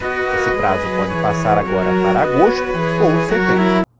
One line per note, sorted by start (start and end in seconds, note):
0.00 0.25 B3
0.00 0.55 F#4
0.00 1.64 B4
0.00 1.07 D#5
0.25 0.53 A#3
0.54 0.81 G#3
0.54 1.65 G#4
0.83 1.11 F#3
1.07 1.63 E3
1.07 2.18 C#5
1.63 2.18 F#3
1.63 2.75 F#4
1.63 2.18 A#4
2.18 2.73 B3
2.18 3.28 B4
2.18 2.45 D#5
2.45 3.83 C#5
2.73 3.28 E3
2.73 3.30 G#4
3.29 3.84 F#3
3.29 3.57 F#4
3.29 3.84 A#4
3.57 3.84 E4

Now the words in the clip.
Esse prazo pode passar agora para agosto ou setembro,